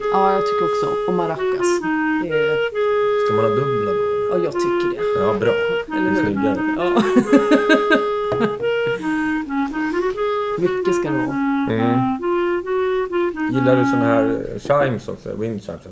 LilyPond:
\new Staff \with { instrumentName = "clarinet" } { \time 4/4 \tempo 4 = 133 gis'2. fis'8 f'8 | dis'4 ais'4 gis'2~ | gis'2 f'4 gis'4 | ais'4 dis'4 cis'8 dis'8 f'8 fis'8 |
gis'2. ais'4 | dis'4 cis'8 dis'8 f'16 fis'16 gis'4 fis'8 | f'8 dis'8 cis'4 c'4 f'4 | fis'4 f'8 dis'8 cis'2 | }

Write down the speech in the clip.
ja, jag tycker också. Och maracas. Det är... Ska man ha dubbla då eller? Ja, jag tycker det. Ja, bra. Eller det är snyggare. Ja. Mycket ska det vara. Mm. Gillar du såna här eh, chimes också? Wind chimes?